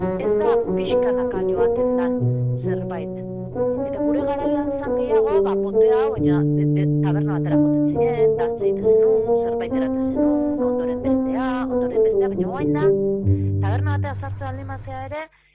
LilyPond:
\new Staff \with { instrumentName = "tuba" } { \time 4/4 \tempo 4 = 136 fis8 gis8 ais8 fis8 b4 fis8 ais8 | b4 b,4 fis2 | b8 cis'8 d'8 cis'8 d'8 cis'8 b8 a8 | g4 a4 d2~ |
d4 d'4 ais8 a8 ais8 g8 | a4 ais4 c'4 d'4 | b4 c'4. b8 a8 g8 | fis8 d8 g4 g,2 | }